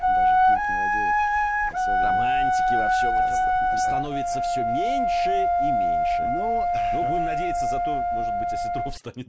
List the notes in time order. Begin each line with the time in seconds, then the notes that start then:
0.00 F#5
0.55 G#5
1.73 F#5
4.03 F5